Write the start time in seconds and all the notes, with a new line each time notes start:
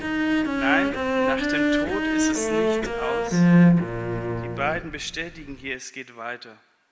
0.00 D#4
0.45 C#4
0.94 C4
1.39 D4
1.89 D#4
2.35 A3
2.85 A#3
3.31 F3
3.80 A#2